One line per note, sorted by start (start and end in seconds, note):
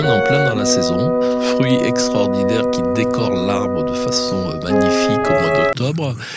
0.00 0.54 A#3
0.00 4.68 F#4
0.00 0.54 C#5
0.00 0.54 F#5
0.54 4.67 B3
0.54 4.69 B4
0.54 5.22 D#5
4.67 5.21 C4
4.67 5.73 G#4
4.67 5.22 D#5
5.22 5.73 C#4
5.22 5.73 C#5
5.22 5.73 E5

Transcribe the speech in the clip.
on est en plein dans la saison. Fruit extraordinaire qui décore l'arbre de façon euh, magnifique au mois d'octobre,